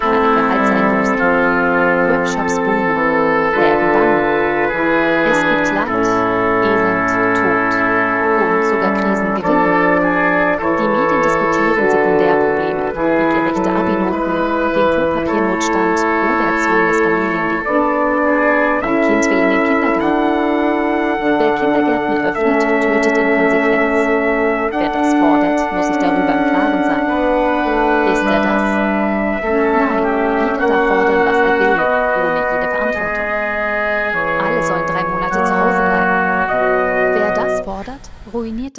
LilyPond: <<
  \new Staff \with { instrumentName = "trumpet" } { \time 4/4 \tempo 4 = 51 a'2. b'4~ | b'4 a'2. | d''4 cis''4 b'2~ | b'4 cis''2 d''4 |
e''4 fis''2 e''4~ | e''4 fis''2. | e''2 fis''4 dis''4~ | dis''4 cis''2 dis''4 | }
  \new Staff \with { instrumentName = "oboe" } { \time 4/4 e'4 f'4 a'2 | gis'4 e'2. | a'8 gis'8 a'2 gis'8 a'8 | b'4 a'2~ a'8 gis'8 |
a'1~ | a'2. b'4~ | b'4 a'8 g'8 fis'2 | gis'2 fis'2 | }
  \new Staff \with { instrumentName = "saxophone" } { \time 4/4 c'2. f'4 | e'8 d'8 cis'2. | d'4 e'4 fis'4 e'4~ | e'2. d'4 |
e'2 d'4 cis'4~ | cis'4 d'2.~ | d'4 cis'2 b4~ | b2 ais4 fis4 | }
  \new Staff \with { instrumentName = "bassoon" } { \time 4/4 a8 g8 f4. e8 d4 | e4 a,2 a8 g8 | f4 e4 d4 e8 fis8 | gis8 e8 a2 b4 |
cis'4 d'4 d4 a4~ | a4 d'4 cis'4 b8 a8 | g4 a4 ais4 b4 | gis4 e4 fis4 b,4 | }
>>